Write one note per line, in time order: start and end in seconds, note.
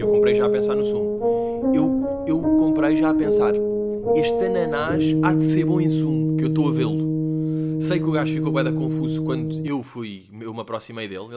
0.00 1.21 G#3
1.21 1.61 A#3
1.61 2.01 C4
2.01 2.41 C#4
2.42 3.21 D#4
3.21 4.02 G#3
4.05 4.86 A#3
4.89 9.68 D#3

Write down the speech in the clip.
Eu comprei já a pensar no sumo. Eu, eu comprei já a pensar, este ananás há de ser bom em sumo, que eu estou a vê-lo. Sei que o gajo ficou bem confuso quando eu fui, eu me aproximei dele, ele